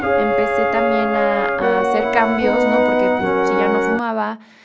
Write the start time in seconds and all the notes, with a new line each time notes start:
0.00 C#4 G#4 C#5 F5
1.60 A#3 F#4 F#5
2.01 E4
2.40 B3 D#4 B4
3.19 F#3 C#4 A#4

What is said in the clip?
empecé también a, hacer cambios, ¿no? Porque pues si ya no fumaba,